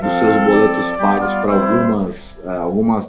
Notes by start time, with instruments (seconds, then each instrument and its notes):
0.00 bassoon F3, clarinet C4, oboe A4, flute F5
0.51 flute D5
0.98 bassoon G3, clarinet B3, oboe G4
1.20 oboe F4
1.47 bassoon C3, clarinet G3, oboe E4, flute C5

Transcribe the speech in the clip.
dos seus boletos pagos para algumas, uh, algumas